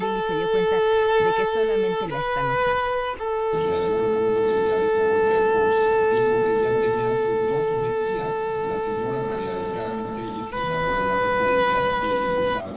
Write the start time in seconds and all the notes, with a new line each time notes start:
0.00 A4
2.10 B4
3.18 A4
10.51 B4